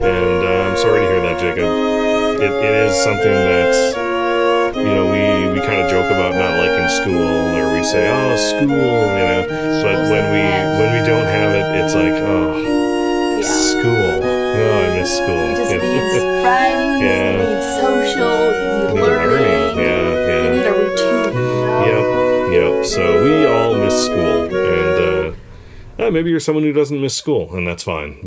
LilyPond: <<
  \new Staff \with { instrumentName = "violin" } { \time 4/4 \tempo 4 = 76 cis''2 dis''4 f''4~ | f''4 cis''4 dis''4 f''4 | g''4 gis''2 f''4 | g''1 |
ais''4 fis''4 gis''2 | ais''8 gis''4. fis''2 | e''4 dis''4 cis''4 b'4~ | b'4 e''4 dis''4 cis''4 | }
  \new Staff \with { instrumentName = "clarinet" } { \time 4/4 ais'2 gis'4. ais'8 | c''4 ais'4 gis'2 | ais'4 gis'4 c''4 ais'4~ | ais'1~ |
ais'2 dis''4 cis''4~ | cis''2~ cis''8 b'8 ais'4 | gis'4 fis'8 b'4 ais'8 fis'4~ | fis'4 gis'4 fis'8 gis'8 ais'4 | }
  \new Staff \with { instrumentName = "horn" } { \time 4/4 f'2 dis'4 cis'4 | c'4 f'4 dis'4 cis'4~ | cis'4 dis'2 d'4 | dis'1 |
f'4 fis'2 f'4 | fis'4 e'8 dis'8 cis'4 dis'8 cis'8 | b8 cis'8 dis'16 e'16 fis'4 e'8 dis'4~ | dis'8 cis'8 b8 cis'8 dis'8 e'8 fis'4 | }
  \new Staff \with { instrumentName = "tuba" } { \time 4/4 ais2 c'4 cis'4 | a4 ais4 c'4 cis'4 | ais4 c'4 gis4 ais4 | dis2. dis'4 |
d'4 dis'8 ais8 b8 gis8 cis'4 | fis4 cis'8 b8 ais8 gis8 fis4 | gis8 ais8 b4 fis4 b,4 | b8 a8 gis8 ais8 b4 fis4 | }
>>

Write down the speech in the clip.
And uh, I'm sorry to hear that, Jacob. It it is something that you know we we kind of joke about not liking school, or we say, oh, school, you know. but when we best. when we don't have it, it's like, oh, Yeah. school. Oh, I miss school. You just Yeah. need friends. Yeah. You need social. You need, You need learning. learning. Yeah, yeah. You need a routine. You know. Yep, yep. So we all miss school, and uh, maybe you're someone who doesn't miss school, and that's fine.